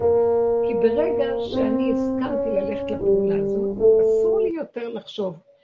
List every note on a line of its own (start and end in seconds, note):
0.00 1.50 A#3
1.52 2.25 C4
2.25 3.00 C#4
3.01 3.76 G3
3.78 4.51 A3